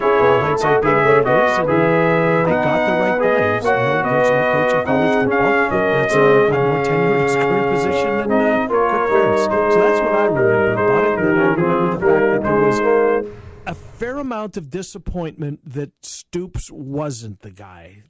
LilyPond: <<
  \new Staff \with { instrumentName = "trumpet" } { \time 4/4 \tempo 4 = 145 cis''4. dis''8 e''4 dis''4 | e''2 fis''4.~ fis''16 dis''16~ | dis''8. fis''4 dis''2 fis''16~ | fis''8. f''4 dis''2 f''16~ |
f''1 | dis''4 cis''2 c''4~ | c''4 ais'4 c''4 ais'4 | gis'4 ais'4 c''2 | }
  \new Staff \with { instrumentName = "horn" } { \time 4/4 gis'4 a'4 b'8 cis''8 b'4~ | b'1~ | b'8. cis''4 b'2 gis'16~ | gis'4.~ gis'16 ais'4 gis'4~ gis'16~ |
gis'1~ | gis'4 ais'2 gis'4~ | gis'4 ais'4 gis'4 g'4 | f'4 dis'2. | }
  \new Staff \with { instrumentName = "trombone" } { \time 4/4 e'4. fis'8 gis'4 fis'4 | gis'2 dis'4.~ dis'16 gis'16~ | gis'8. fis'2. dis'16~ | dis'8. cis'2 c'4 cis'16~ |
cis'1 | dis'4 f'4 dis'2~ | dis'2.~ dis'8 cis'8 | c'4 ais4 gis4 ais4 | }
  \new Staff \with { instrumentName = "tuba" } { \time 4/4 cis'8 b8 a4 gis8 a8 b4 | e2 b2~ | b8. ais4 b2 c'16~ | c'8. cis'4 fis4 gis4 cis16~ |
cis2. cis'4 | c'4 ais4 g4 gis4~ | gis4 g4 gis4 dis4 | f4 g4 gis2 | }
>>